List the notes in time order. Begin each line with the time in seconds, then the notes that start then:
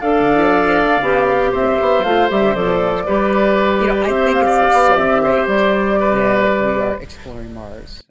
0.00 D4 A4 D5 F5
1.01 B3 G4
1.51 C4 C5 E5
1.80 B3
2.03 A3 F4 F5
2.28 G3 G4 E5
2.54 F3 A4 D5
3.06 G3 G4 B4
4.06 C4 C5 E5
4.33 F5
4.45 D5
4.72 B3
4.96 C4 E5
5.23 C5
5.47 G3 D5
5.99 B4